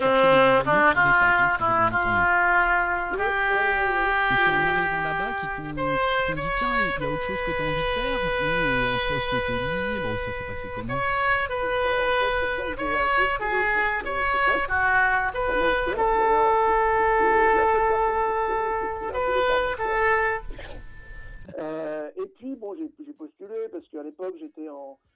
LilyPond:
\new Staff \with { instrumentName = "oboe" } { \time 4/4 \tempo 4 = 94 c'4 d'8 f'4 e'8 f'4~ | f'4 g'2.~ | g'4 c''4 cis''4 b'4~ | b'1~ |
b'4 cis''4 b'2 | cis''4 gis'4 cis''4 fis'4 | b'4 a'2.~ | a'2 b'4 a'4 | }